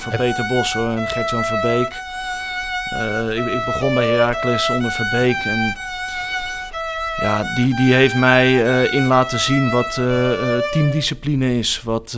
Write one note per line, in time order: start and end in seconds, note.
0.00 0.96 F#5
0.96 1.90 E5
1.90 3.34 F#5
3.36 3.81 E5
3.81 4.29 D5
4.32 4.80 E5
4.80 5.28 F#5
5.28 5.75 G5
5.75 6.71 F#5
6.72 7.41 E5
7.41 7.65 F#5
7.70 8.64 G5
8.64 9.11 F#5
9.11 10.07 E5
10.09 11.05 D5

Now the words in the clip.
van Peter Bos hoor, en Gertjan Verbeek. Uh, ik, ik, begon bij Heracles onder Verbeek en ja, die, die heeft mij in laten zien wat teamdiscipline is, wat